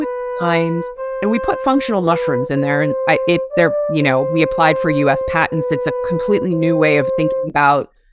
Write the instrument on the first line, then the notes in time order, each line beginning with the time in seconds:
horn
0.00 B4
0.96 C5
2.00 B4
2.53 C5
3.50 D5
3.99 C5
5.48 B4
6.50 C5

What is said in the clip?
is designed, and we put functional mushrooms in there, and I, it they're you know we applied for U.S. patents. It's a completely new way of thinking about